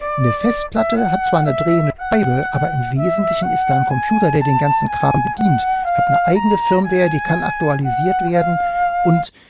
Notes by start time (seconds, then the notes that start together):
0.00 D5
0.74 E5
0.96 F#5
1.44 E5
1.98 F#5
2.95 E5
3.42 F#5
3.89 G#5
4.39 A5
4.87 G#5
5.36 F#5
5.84 F5
6.34 A#5
6.83 G#5
7.82 F#5
8.31 F5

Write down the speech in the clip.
Eine Festplatte hat zwar eine drehende Scheibe, aber im Wesentlichen ist da ein Computer, der den ganzen Kram bedient, hat eine eigene Firmware, die kann aktualisiert werden und